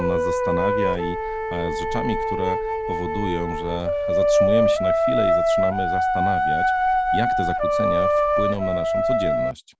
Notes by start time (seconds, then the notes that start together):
0.00 B4
0.96 A4
3.83 D5
4.75 E5
5.71 F#5
7.59 D5
8.57 E5